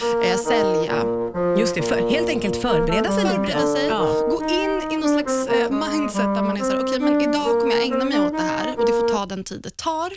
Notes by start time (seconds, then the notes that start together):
0.00 A#3
0.44 D#3
0.86 A#2
1.33 F3
1.76 A#2
2.66 A#3
2.87 A3
3.06 G3
3.52 D3
3.96 D#3
4.38 D#4
5.02 D4
5.24 C4
5.47 A#3
5.70 G#3
6.13 G3
6.58 C4
6.99 D4
7.43 A#3
7.89 C4
8.11 D4
8.32 D#4
8.76 A#3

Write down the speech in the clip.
eh, sälja. Just det, för, helt enkelt förbereda sig Förbereda lite. sig, Ja. gå in i någon slags eh, mindset där man är så här, okej men idag kommer jag ägna mig åt det här och det får ta den tid det tar